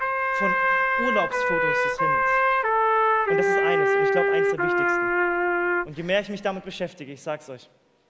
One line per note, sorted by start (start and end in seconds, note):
0.00 1.30 C5
1.31 1.96 B4
1.98 2.63 C5
2.63 3.26 A4
3.26 4.57 G4
4.58 5.88 F4